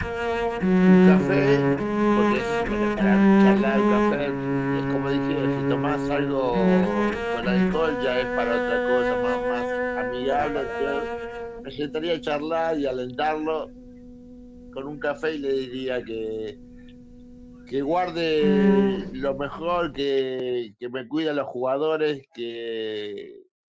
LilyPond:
\new Staff \with { instrumentName = "cello" } { \time 4/4 \tempo 4 = 101 ais4 fis4 cis4 gis4 | ais8 gis8 g4 gis4 cis4~ | cis2. fis8 gis8 | ais8 fis8 b2.~ |
b4. ais2 b8~ | b1~ | b1~ | b2. g4 | }